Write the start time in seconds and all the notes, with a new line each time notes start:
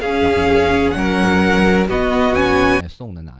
0.00 C#4 G#4 F5
0.90 F#3 F#5
0.97 A#4
1.88 B3 F#4 D#5
2.34 C#4 G#5